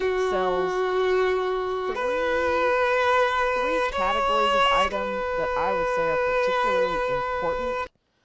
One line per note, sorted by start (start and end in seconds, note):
0.00 1.94 F#4
1.94 3.91 B4
3.92 4.90 C#5
4.91 7.86 B4